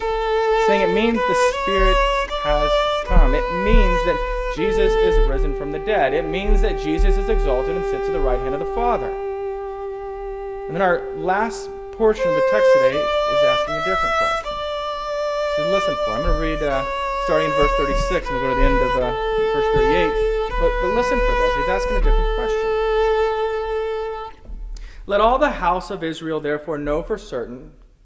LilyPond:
\new Staff \with { instrumentName = "violin" } { \time 4/4 \tempo 4 = 79 a'4. b'8 cis''4 d''4 | b'2 a'4 g'4~ | g'1~ | g'1 |
c''4 d''4 e''4 d''4~ | d''2 cis''2 | b'4 a'2 b'4~ | b'4 a'2. | }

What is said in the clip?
He's saying it means the Spirit has come. It means that Jesus is risen from the dead. It means that Jesus is exalted and sits at the right hand of the Father. And then our last portion of the text today is asking a different question. So listen for it. I'm going to read uh, starting in verse 36, and we'll go to the end of uh, verse 38. But, but listen for this. He's asking a different question. Let all the house of Israel therefore know for certain